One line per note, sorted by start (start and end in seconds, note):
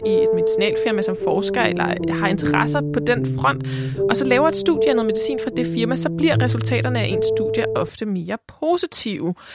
0.00 1.19 A3
1.19 1.58 G3
1.58 1.98 F3
1.98 2.38 E3
2.39 3.14 D3
3.14 3.93 C3
3.96 4.73 G3
4.73 5.52 A3
5.52 6.31 E3
6.32 7.09 A2
7.09 7.88 A3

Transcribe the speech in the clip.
i et medicinalfirma som forsker, eller har interesser på den front, og så laver et studie af noget medicin fra det firma, så bliver resultaterne af ens studie ofte mere positive.